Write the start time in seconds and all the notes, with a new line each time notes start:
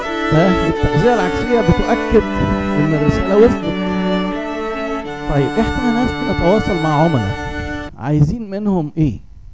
0.00 D4 A4 E5
0.07 E4
0.36 C#4
0.75 D4 F#5
1.13 C#4
1.46 B3 B4
1.81 A3
2.19 G3 E5
2.90 A3 C#4 A4
3.28 G3
3.60 F#3 D4 D5
4.33 A3 E5
4.72 C#4
5.03 D3 D4 F#5
7.17 D4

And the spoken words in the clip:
فالتغذية العكسية بتؤكد إن الرسالة وصلت. طيب إحنا ناس بنتواصل مع عملاء. عايزين منهم إيه؟